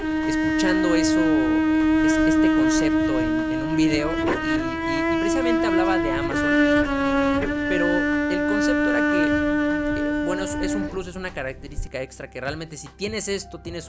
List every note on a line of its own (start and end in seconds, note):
0.00 3.99 D#4
3.99 4.27 E4
4.33 4.59 D#4
4.59 6.30 E4
6.32 6.85 D4
6.85 7.42 C#4
7.44 10.87 D4